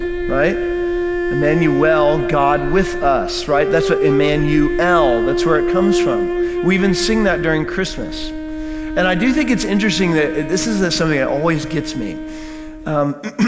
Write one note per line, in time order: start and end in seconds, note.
0.00 3.48 F4
3.49 4.33 G4
4.33 7.81 F4
7.83 13.01 D#4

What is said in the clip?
right? Emmanuel, God with us, right? That's what Emmanuel, that's where it comes from. We even sing that during Christmas. And I do think it's interesting that this is something that always gets me. Um,